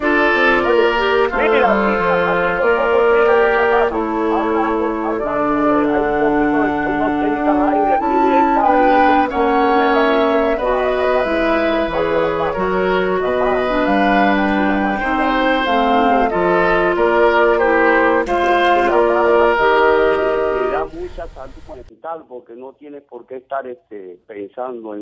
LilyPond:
<<
  \new Staff \with { instrumentName = "flute" } { \time 4/4 \tempo 4 = 92 d''2 c''2 | d''2 cis''2 | d''4 fis''2~ fis''8. g''16~ | g''16 a''4 g''4 fis''4 e''8.~ |
e''16 dis''4 e''4 cis''4.~ cis''16~ | cis''16 dis''4 f''8. g''2 | f''4 dis''4 d''4 c''4 | f''4 d''4 dis''2 | }
  \new Staff \with { instrumentName = "oboe" } { \time 4/4 a'4 ais'4 f'2~ | f'4 g'4 a'2~ | a'1~ | a'4~ a'16 b'4 cis''4.~ cis''16~ |
cis''16 b'2. ais'8.~ | ais'16 b'2~ b'8. c''4~ | c''4 a'4 ais'4 g'4 | c''4 ais'2. | }
  \new Staff \with { instrumentName = "clarinet" } { \time 4/4 f'4. g'8 a'2 | ais'2 e'2 | d'1~ | d'16 e'4 d'4 cis'4.~ cis'16~ |
cis'16 fis'4 e'4 gis'4 fis'8.~ | fis'4 d'2 dis'4 | c'4 f'2 e'4 | f'2 g'2 | }
  \new Staff \with { instrumentName = "bassoon" } { \time 4/4 d'8 c'8 ais4 a8 g8 f4 | ais2 a2 | d2.~ d16 d'8.~ | d'16 cis'4 b4 ais4.~ ais16~ |
ais16 b4 gis4 e4 fis8.~ | fis16 b,4 g4.~ g16 c'4 | a4 f4 ais2 | gis4 ais4 dis2 | }
>>